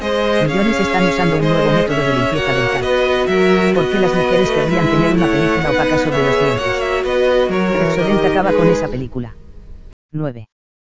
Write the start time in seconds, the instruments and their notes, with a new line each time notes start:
0.00 cello G#3, viola G#4, violin C5 D#5
0.45 cello C#4, violin C#5 F5
1.40 cello G#3, violin C5 D#5
1.86 cello C#4, violin C#5 E5
2.33 cello A#3, viola F#4, violin F#5
2.80 cello B3, violin B4 D#5
3.27 cello F#3, violin A#4 E5
3.75 cello B3, violin B4 D#5
4.44 cello A3
4.69 cello G#3, viola E4, violin E5
5.14 cello A3, violin C#5 F#5
5.62 cello B3, viola D#4, violin B4
6.11 viola G#4, violin C#5 E5
6.57 cello A#3, viola F#4, violin F#5
6.80 violin E5
7.04 cello B3, violin B4 D#5
7.48 cello F#3, violin A#4 C#5
7.77 cello E3
7.97 cello D#3, viola G4, violin D#5
8.41 cello G#3, viola D#4, violin G#4 B4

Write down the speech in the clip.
Millones están usando un nuevo método de limpieza dental. ¿Por qué las mujeres querrían tener una película opaca sobre los dientes? Pepsodent acaba con esa película. 9.